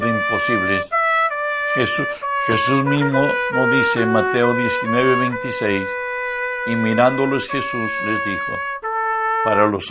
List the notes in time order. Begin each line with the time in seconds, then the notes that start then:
0.00 D5
0.91 E5
1.30 D5
2.21 C#5
2.85 B4
3.00 A#4
3.12 B4
3.52 A#4
3.96 F#4
4.41 B4
4.85 C#5
5.31 B4
7.48 C#5
8.83 A4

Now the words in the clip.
de imposibles. Jesús, mismo nos dice en Mateo 19, 26, y mirándolos Jesús les dijo, para los